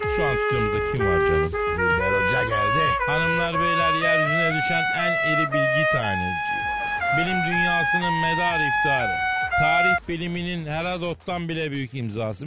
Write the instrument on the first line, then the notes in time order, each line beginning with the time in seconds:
trumpet
0.00 G#4
0.98 G4
1.52 G#4
1.77 A#4
1.99 B4
2.50 C#5
2.99 B4
3.52 C#5
4.00 D#5
4.26 E5
4.50 F#5
4.98 E5
5.51 D#5
6.02 G#5
7.00 F5
7.25 F#5
7.50 G#5
8.01 A#5
8.51 G#5
8.99 F#5
9.50 F5